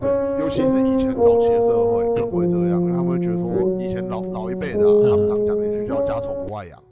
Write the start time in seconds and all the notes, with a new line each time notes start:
0.01 C#4
0.57 C4
1.17 A#3
2.32 F3
3.52 F#3
4.73 G#3
5.88 C#4